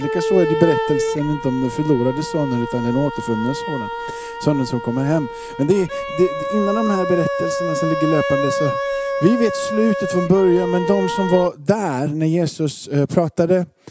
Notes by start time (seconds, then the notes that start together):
0.00 A4
1.18 A#4
5.88 C#5
10.34 A#4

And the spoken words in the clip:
Likaså är det berättelsen inte om den förlorade sonen utan den återfunna sonen. Sonen som kommer hem. Men det, det, innan de här berättelserna som ligger löpande så vi vet slutet från början men de som var där när Jesus eh, pratade